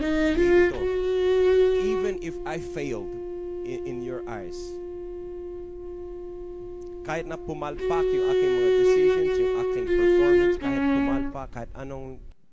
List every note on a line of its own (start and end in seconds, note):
0.00 0.35 D#4
0.35 0.71 F4
0.75 2.13 F#4
2.13 7.78 F4
7.78 9.86 F#4
9.86 10.57 F4
10.61 11.32 C#4